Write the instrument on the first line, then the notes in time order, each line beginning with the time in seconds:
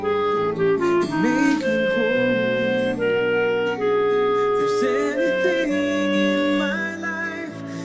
clarinet
0.00 G#4
0.56 G4
0.78 F4
1.07 D#4
1.60 C5
2.97 A#4
3.77 G#4
5.13 C5
5.68 C#5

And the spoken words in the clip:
and make me holy. If there's anything in my life